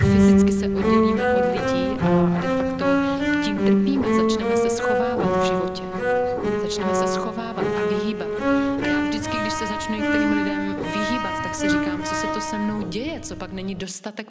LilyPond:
\new Staff \with { instrumentName = "double bass" } { \time 4/4 \tempo 4 = 150 g2 a4 b4 | c'4 f4 c'4 cis'4 | d'4 g4 a4 ais4 | b4 fis2 b4 |
gis4 fis2 gis4~ | gis4 cis'4 d'4 dis'4~ | dis'4 d'2 dis'4~ | dis'4 d'4 dis'2 | }